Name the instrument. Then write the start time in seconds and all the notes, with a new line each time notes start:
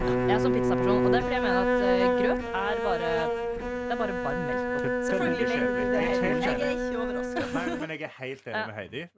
cello
0.00 B2
1.20 B3
2.40 A#3
3.60 B3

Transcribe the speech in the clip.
Ja, Jeg er sånn pizzaperson, og det er fordi jeg mener at uh, grøt er bare Det er bare varm melk. Er Selvfølgelig mener du det. Jeg er Heidi. Jeg er ikke overraska. Men jeg er helt enig med Heidi.